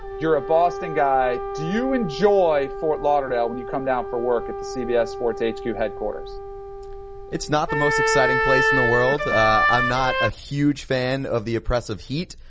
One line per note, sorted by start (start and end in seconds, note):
0.00 7.68 G4
7.68 9.18 A4
9.18 9.93 D5
9.94 10.30 C5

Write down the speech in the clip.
You're a Boston guy. Do you enjoy Fort Lauderdale when you come down for work at the CBS Sports HQ headquarters? It's not the most exciting place in the world. Uh, I'm not a huge fan of the oppressive heat,